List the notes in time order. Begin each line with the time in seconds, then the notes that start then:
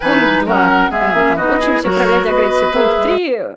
0.00 E3 D#4 B4 G#5
0.44 F#3 C#4 A#4 F#5
0.90 G#3 B3 G#4 E5
1.13 A#3 C#4
1.36 B3 D#4 F#4 D#5
1.60 E4 G#4
1.82 F#3 F#4 A#4 C#5
2.26 B3 B4 D#5
2.72 A#3 G#4 E5
2.97 G#3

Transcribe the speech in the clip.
Пункт два э,– там, учимся проявлять агрессию. Пункт три–